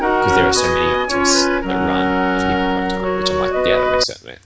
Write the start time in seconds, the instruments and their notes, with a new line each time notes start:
0.00 bassoon D#4, clarinet F#4, oboe A#4, flute F#5
0.26 bassoon C#4
0.53 bassoon B3, oboe D#5, flute G#5
1.07 bassoon C#4, clarinet F4, oboe C#5
1.34 oboe B4
1.61 bassoon F#3, clarinet C#4, oboe A#4, flute F#5
3.00 clarinet F#4, flute C#5
3.51 bassoon B3, oboe B4, flute D#5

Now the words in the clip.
because there are so many unit tests that run at a given point in time. Which I'm like, yeah, that makes sense.